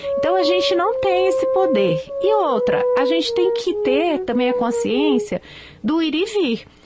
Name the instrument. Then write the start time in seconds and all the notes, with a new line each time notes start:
horn
0.00 C#5
0.83 C5
2.06 C#5
2.43 B4
3.24 A#4
3.67 G#4
4.06 F#4
4.28 B4
4.68 A#4
4.88 G#4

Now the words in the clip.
Então a gente não tem esse poder. E outra, a gente tem que ter também a consciência do ir e vir.